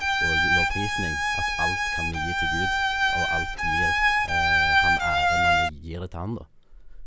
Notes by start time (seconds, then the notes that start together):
0.00 G5
0.70 G#5
2.13 G5
3.57 G#5
4.28 G5
4.99 F5